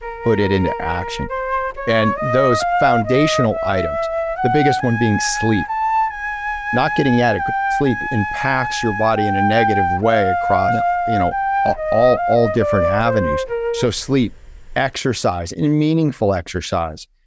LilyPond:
\new Staff \with { instrumentName = "flute" } { \time 4/4 \tempo 4 = 138 ais'2. c''4 | cis''4 dis''4 f''4 dis''4 | e''2 fis''4 gis''4~ | gis''4 a''4 gis''2~ |
gis''4 g''4 gis''2~ | gis''4 g''2 f''4~ | f''2 g''4 dis''4 | f''8 dis''8 d''4 c''4 ais'4 | }